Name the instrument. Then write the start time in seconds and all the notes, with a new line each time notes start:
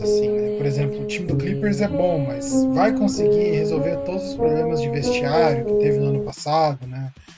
tuba
0.00 G#3
1.28 C#3
1.90 C#4
2.50 C4
3.17 G#3
3.75 C#4
4.38 A#3
5.03 B3
5.32 A#3
5.63 G#3